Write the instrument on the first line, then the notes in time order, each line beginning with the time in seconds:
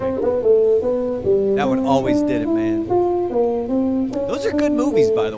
tuba
0.00 C4
0.22 B3
0.42 A3
0.81 B3
1.24 G3
1.62 C4
2.05 D4
2.45 E4
2.89 F4
3.30 A#3
3.68 C4
4.12 C#4
4.50 D4
4.91 A3